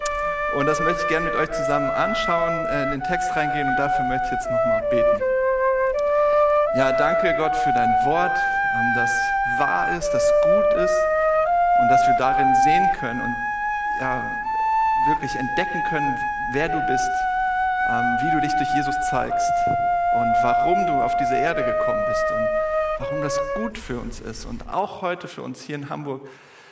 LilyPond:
\new Staff \with { instrumentName = "flute" } { \time 4/4 \tempo 4 = 81 d''2 e''2 | fis''2 e''8 d''8 c''4 | d''4 e''4 fis''4 g''4~ | g''4. d''4 dis''4 f''8~ |
f''8 g''4 gis''2 a''8~ | a''8 gis''2 fis''4.~ | fis''2 f''2~ | f''4 dis''2 cis''4 | }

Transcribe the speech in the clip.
Und das möchte ich gerne mit euch zusammen anschauen, äh, in den Text reingehen und dafür möchte ich jetzt nochmal beten. Ja, danke Gott für dein Wort, ähm, das wahr ist, das gut ist und dass wir darin sehen können und ja, wirklich entdecken können, wer du bist, ähm, wie du dich durch Jesus zeigst und warum du auf diese Erde gekommen bist und warum das gut für uns ist und auch heute für uns hier in Hamburg